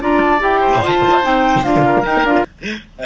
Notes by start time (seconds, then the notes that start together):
0.00 D4 F4 D5 A#5
0.20 A5
0.38 E4 G4 G5
0.60 C5
0.82 F4 A5
1.21 C4 D#4 G5
1.63 D4 F4 F5
1.85 A#4
2.03 D#4 G5
2.24 D4 F4 F5